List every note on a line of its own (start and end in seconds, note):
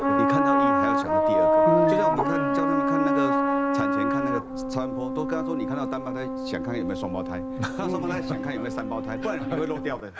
0.00 1.06 C#4
1.06 2.17 D#4
2.21 4.42 C#4
4.42 9.97 C4